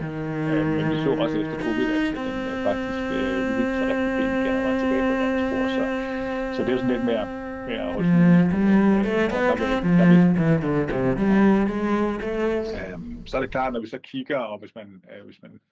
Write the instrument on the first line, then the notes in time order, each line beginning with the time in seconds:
cello
0.00 D#3
1.61 D#4
2.15 C4
7.98 F3
8.51 G3
9.04 A3
9.30 B3
9.58 C4
9.82 F3
10.37 E3
10.61 D3
10.91 C3
11.16 G3
11.66 G#3
12.21 A3